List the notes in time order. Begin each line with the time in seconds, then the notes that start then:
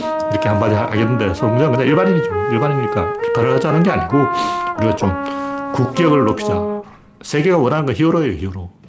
0.00 D#4
0.94 C#4
1.38 D#4
1.86 A#4
2.31 G#4
3.19 A#4
3.68 G#4
3.86 F#4
4.10 F4
4.76 D#4
5.04 C#4
5.93 C4
6.37 G#3